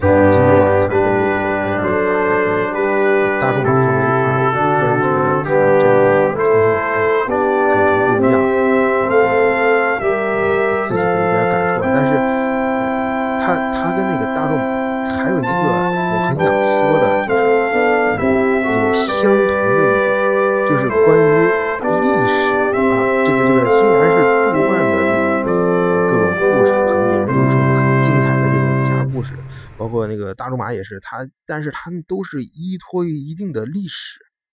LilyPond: <<
  \new Staff \with { instrumentName = "trumpet" } { \time 4/4 \tempo 4 = 66 g'4 b'4 c''4 b'4 | a'2 g'4 c''4 | d''4 e''4 f''4 e''4 | f''4 g''2.~ |
g''4 a''4 g''4 f''4 | e''4 d''2 c''4 | d''4 e''4 f''4 e''4 | d''2 c''2 | }
  \new Staff \with { instrumentName = "horn" } { \time 4/4 d'4 g'4 a'4 g'4~ | g'4 fis'4 d'4 a'4 | g'2 a'4 ais'4 | c''1~ |
c''2 b'4 a'4 | g'8 a'8 b'2 a'4 | g'2 a'4 e'4 | a'4 g'8 f'8 e'2 | }
  \new Staff \with { instrumentName = "trombone" } { \time 4/4 b4 d'2. | e'4 d'8 c'8 b4 e'4 | d'4 c'2 g'4 | a'4 e'2.~ |
e'4 f'8 e'8 d'4 c'8 d'8 | e'8 fis'8 g'2 e'4 | d'4 c'2.~ | c'4 b4 g2 | }
  \new Staff \with { instrumentName = "tuba" } { \time 4/4 g,4 g4 fis4 g4 | c4 d4 g4 a4 | b4 c'4 a4 g4 | f4 c'2.~ |
c'4 f4 g4 a8 b8 | c'4 g2 a4 | b4 c'4 a4 g4 | f4 g4 c2 | }
>>